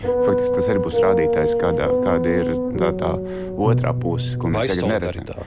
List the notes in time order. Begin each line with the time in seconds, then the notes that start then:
0.03 B3
0.92 A#3
1.82 B3
2.74 F#3
3.64 B2